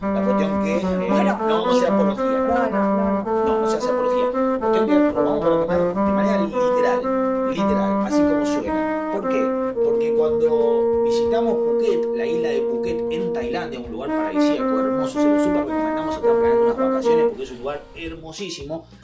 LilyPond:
\new Staff \with { instrumentName = "bassoon" } { \time 4/4 \tempo 4 = 111 g4. fis8 g8 a8 b8 g8 | c'4 g4 a4 b4 | c'8 a8 d'8 d8 e8 f8 g4 | b4 c'4 g4 d'4 |
dis'4 c'4 ais2~ | ais1~ | ais2 dis'8 d'8 c'4 | d'4 dis'4 ais4 c'8 ais8 | }